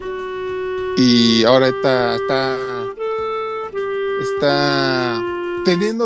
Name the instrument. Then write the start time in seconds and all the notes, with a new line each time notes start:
clarinet
0.00 F#4
1.48 G4
2.96 A4
3.72 G4
4.46 F4